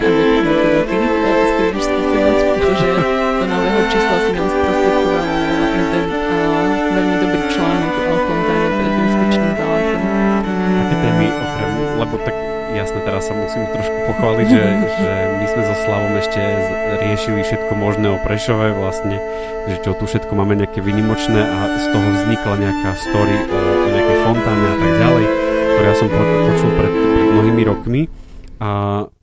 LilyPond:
<<
  \new Staff \with { instrumentName = "violin" } { \time 4/4 \tempo 4 = 69 a'8 b'8 c''4 d''4 e''4 | fis''4 g''2 fis''4~ | fis''2 e''2 | fis''2 e''2~ |
e''1~ | e''1 | fis''2 a''4 d''4 | e''8 d''8 c''4 b'8 a'4. | }
  \new Staff \with { instrumentName = "violin" } { \time 4/4 e'4 a'4 g'2 | a'4 g'4 a'2~ | a'4 b'2 a'4~ | a'1~ |
a'1~ | a'1~ | a'2. gis'8 a'8 | b'4. a'8 gis'4 e'4 | }
  \new Staff \with { instrumentName = "viola" } { \time 4/4 c'8 d'8 e'4 d'4 c'4~ | c'4 d'4 e'4 d'4~ | d'2. cis'4 | d'2 cis'2~ |
cis'1~ | cis'1 | d'2~ d'8 e'8 f'4 | e'2 d'8 c'4. | }
  \new Staff \with { instrumentName = "cello" } { \time 4/4 a2 b4 c'4 | a4 b4 cis'4 d'4~ | d'8 cis'8 b8 a8 g4 a8 g8 | fis8 e8 d4 a2~ |
a1~ | a1 | d'2~ d'8 c'8 b8 a8 | gis8 e8 a4 e4 a,4 | }
>>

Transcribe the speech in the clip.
a veď aj teda ty e, s tým máš skúsenosť, pretože do nového čísla si nám sprostredkoval jeden uh, veľmi dobrý článok o fontáne pred Justičným palácom. Aké témy okrem, lebo tak jasne, teraz sa musím trošku pochváliť, že, že my sme so Slavom ešte riešili všetko možné o Prešove vlastne, že čo tu všetko máme nejaké vynimočné a z toho vznikla nejaká story o, o nejakej fontáne a tak ďalej, ktoré ja som po, počul pred, pred mnohými rokmi a